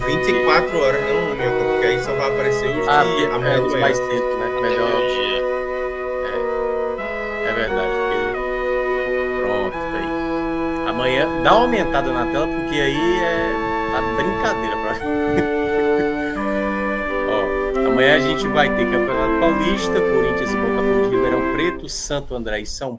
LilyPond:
<<
  \new Staff \with { instrumentName = "trumpet" } { \time 4/4 \tempo 4 = 88 dis''4 e''4 fis''4 e''4~ | e''4 dis''2.~ | dis''2~ dis''16 e''4 fis''8.~ | fis''16 dis''2 gis''4.~ gis''16~ |
gis''2. a''4~ | a''2 fis''2 | d''2 e''4 d''4 | c''4 d''2 c''4 | }
  \new Staff \with { instrumentName = "viola" } { \time 4/4 b'1 | cis''4 b'2.~ | b'2.~ b'16 cis''8.~ | cis''16 b'2.~ b'8.~ |
b'2. cis''4~ | cis''2 a'2 | b'4 g'2~ g'8 f'8 | e'4 a'4 g'2 | }
  \new Staff \with { instrumentName = "viola" } { \time 4/4 fis'4 gis'4 fis'4 gis'4 | fis'1~ | fis'2~ fis'16 gis'4 fis'8.~ | fis'2~ fis'16 e'4.~ e'16~ |
e'1~ | e'2 d'2~ | d'2 c'4 b4 | c'2 b4 e'4 | }
  \new Staff \with { instrumentName = "bassoon" } { \time 4/4 b4 gis4 dis4 gis4 | ais4 b2.~ | b4~ b16 ais4 gis4 ais8.~ | ais16 b4 b,4 e4.~ e16~ |
e2. a4~ | a2 d'4 d4 | g4 b4 c'4 g4 | a8 g8 f4 g4 c4 | }
>>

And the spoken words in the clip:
24 ter... horas, não, Minhoca, porque aí só vai aparecer os ah, de amanhã é, mais cedo, né? Até Melhor dia. É. É verdade, porque Pronto, tá aí. Amanhã, dá uma aumentada na tela, porque aí é tá brincadeira para Ó, amanhã a gente vai ter Campeonato Paulista, Corinthians e Botafogo de Ribeirão Preto, Santo André e São